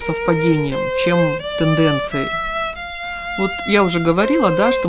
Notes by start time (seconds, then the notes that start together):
0.00 A#4
0.70 C5
1.39 D5
2.10 E5
2.75 F5
4.17 C5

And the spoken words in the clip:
совпадением, чем тенденцией. Вот я уже говорила, да, что